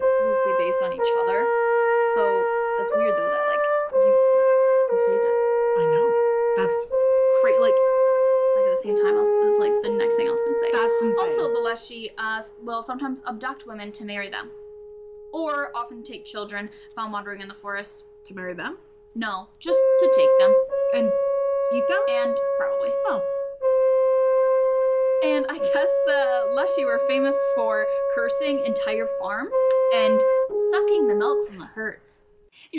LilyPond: \new Staff \with { instrumentName = "horn" } { \time 4/4 \tempo 4 = 61 c''4 ais'2 d''4 | c''4 ais'2 c''4~ | c''4 gis'4 ais'2 | gis'1~ |
gis'1 | c''4 cis''2. | c''2 cis''2~ | cis''2 c''4 gis'4 | }